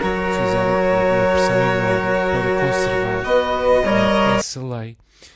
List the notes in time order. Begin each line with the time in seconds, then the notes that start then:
0.00 F#3 F#4 A#4 C#5
3.24 B3 B4 D#5
3.84 G3 A#4 C#5